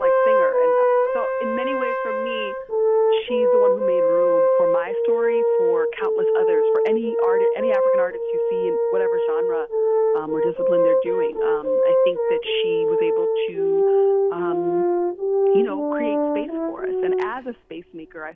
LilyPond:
\new Staff \with { instrumentName = "horn" } { \time 4/4 \tempo 4 = 111 c''4 b'4 c''2~ | c''4 a'4 b'4 c''4~ | c''4 ais'2 a'4~ | a'4 ais'4 c''4 ais'4~ |
ais'2 a'4 ais'8 c''8~ | c''8 ais'8 a'8 c''4 ais'8 a'4~ | a'4 g'4. f'4. | g'4 d'4. e'8 fis'4 | }